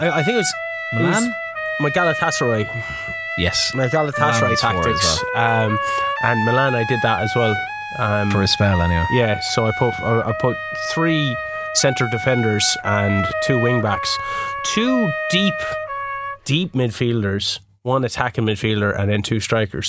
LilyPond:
\new Staff \with { instrumentName = "trumpet" } { \time 4/4 \tempo 4 = 117 fis''4 e''2 dis''4~ | dis''4 e''2. | d''4 cis''4 b'4 cis''4 | a''4 gis''4 fis''4 gis''4~ |
gis''4 ais''4 fis''2 | dis''2. fis''4~ | fis''4 e''4 dis''4 cis''4~ | cis''4 dis''2 cis''4 | }